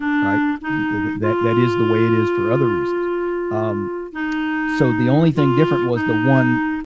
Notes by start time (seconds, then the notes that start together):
0.00 D4
0.61 D#4
1.20 F4
4.12 D#4
5.34 F4
5.93 D#4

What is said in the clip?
Right, Th- th- that that is the way it is for other reasons. Um, so the only thing different was the one